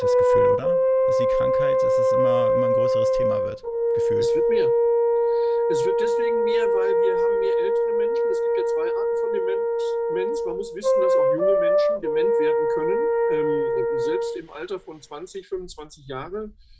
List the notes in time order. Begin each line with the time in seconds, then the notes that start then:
0.00 B4
0.62 C5
3.63 A#4
10.82 C5
11.38 D5
12.03 A#4